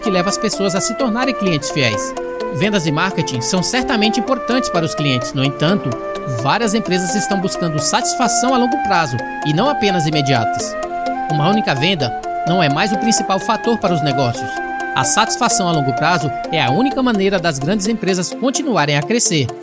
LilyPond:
\new Staff \with { instrumentName = "flute" } { \time 4/4 \tempo 4 = 113 d''4 e''4 d''4 c''4 | b'4 a'2 g'4 | d''4 dis''4 d''2~ | d''4 g''4 dis''4 f''4 |
g''4 gis''4 g''4 f''4 | dis''8 f''8 g''4 gis''8 fis''8 f''4 | g''4 gis''4 f''4 g''4~ | g''4 f''2 g''4 | }